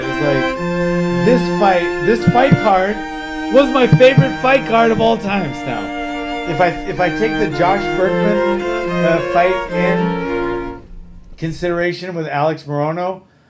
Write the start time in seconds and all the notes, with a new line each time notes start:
0.00 C4 E4 C5 G5
0.55 F3 F4 A5
1.65 F4
2.17 D4 A#4 F5
2.73 D#4 G5
3.82 D#3
5.31 A#3 D4 F5
6.95 D#3 D#4 G5
7.50 D3 F4 F5
7.77 D#3
8.02 F3 A4 C5
8.32 G3 A#4
8.59 A3 C5 F5
8.85 F3 D#5
9.15 A#3 C#5
9.41 A#4
9.66 F3 D#4 A4 C5
9.97 C#4 A#4
10.23 A#2 F4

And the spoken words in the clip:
It was like this fight, this fight card was my favorite fight card of all times now. If I if I take the Josh Burkman uh, fight in consideration with Alex Morono,